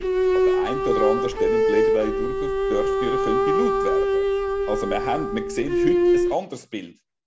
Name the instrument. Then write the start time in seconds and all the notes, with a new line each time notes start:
viola
0.02 F#4
0.65 G4
1.36 A4
2.00 G4
5.67 F4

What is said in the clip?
an der einen oder anderen Stelle im Plädoyer durchaus dürfte könnte laut werden. Also wir, haben, wir sehen heute ein anderes Bild